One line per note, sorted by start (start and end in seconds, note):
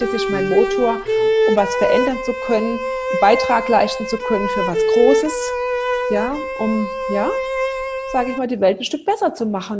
0.00 1.05 G4
1.06 1.57 A4
1.57 2.10 B4
2.11 4.19 C5
4.19 4.72 B4
4.72 5.25 A4
5.25 6.30 B4
6.33 8.39 C5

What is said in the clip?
Das ist mein Motor, um was verändern zu können, einen Beitrag leisten zu können für was Großes. Ja, um, ja, sage ich mal, die Welt ein Stück besser zu machen.